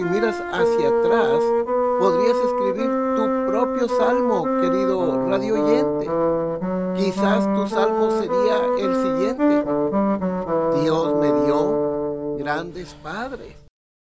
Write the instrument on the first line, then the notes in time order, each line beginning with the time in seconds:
bassoon
0.00 F4
0.57 A#3
1.65 B3
2.76 C4
3.87 B3
4.42 C4
4.96 C3
5.51 D3
6.04 E3
6.60 F#3
7.15 G3
7.69 A3
8.26 B3
8.80 C4
9.37 D4
9.64 D3
9.90 G3
10.20 F#3
10.45 E3
11.01 D3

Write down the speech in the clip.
y miras hacia atrás, podrías escribir tu propio salmo, querido radio oyente. Quizás tu salmo sería el siguiente. Dios me dio grandes padres